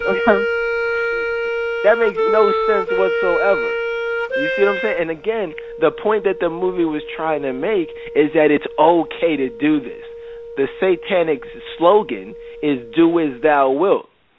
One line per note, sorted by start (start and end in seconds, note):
0.00 2.14 A#4
2.15 2.86 A4
2.86 4.29 A#4
4.30 4.99 C5
4.99 13.55 A#4